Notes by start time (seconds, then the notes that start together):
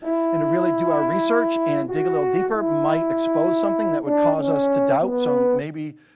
0.02 E4
1.88 F#4
2.51 E4
4.05 D4
4.36 C#4
5.01 B3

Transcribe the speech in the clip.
and to really do our research and dig a little deeper might expose something that would cause us to doubt, so maybe